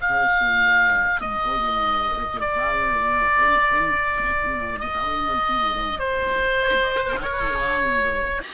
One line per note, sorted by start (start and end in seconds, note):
0.00 1.20 F5
1.20 2.40 D#5
2.40 4.79 D5
4.79 5.99 D#5
5.99 7.19 C5
7.22 8.42 C#5